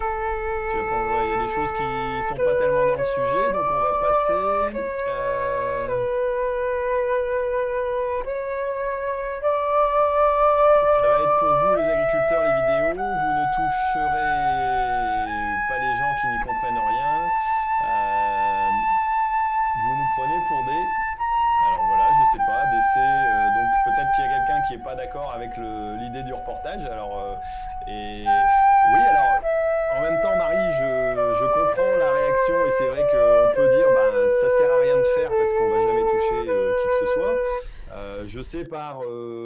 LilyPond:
\new Staff \with { instrumentName = "flute" } { \time 4/4 \tempo 4 = 51 a'2 b'8 cis''8 d''4 | cis''4 b'2 cis''4 | d''2 e''4 fis''4~ | fis''4 gis''4 a''2~ |
a''2 ais''8 a''8 g''4~ | g''4 fis''2. | g''4 e''4. d''8 c''4 | d''8 c''8 b'4 a'4 b'4 | }